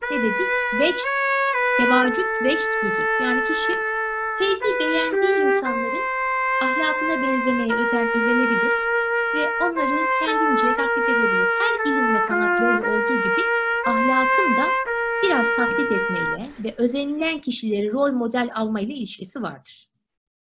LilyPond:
\new Staff \with { instrumentName = "trumpet" } { \time 4/4 \tempo 4 = 117 b'2 cis''4 b'4 | a'1~ | a'4 b'4 g'4 c''4~ | c''2. ais'4~ |
ais'2. c''4 | a'4 ais'2 a'4 | f'4 ais'2 c''4~ | c''4 ais'2. | }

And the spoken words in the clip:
Ne dedik? Vecd, tevacüt, vecd, vücut. Yani kişi sevdiği, beğendiği insanların ahlakına benzemeye özen, özenebilir ve onları kendince taklit edebilir. Her ilim ve sanat böyle olduğu gibi ahlakın da biraz taklit etmeyle ve özenilen kişileri rol model almayla ilişkisi vardır.